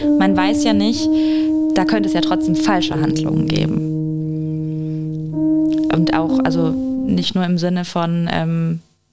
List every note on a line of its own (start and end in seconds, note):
0.00 0.95 D4
0.95 2.89 D#4
2.90 5.32 D#3
5.32 6.27 D#4
6.27 7.24 C4